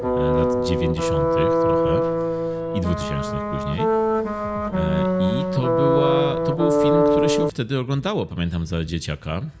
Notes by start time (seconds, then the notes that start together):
0.00 B2
0.95 E3
2.83 G#3
3.76 A3
4.23 G#3
4.71 F#3
5.60 E3
6.57 D3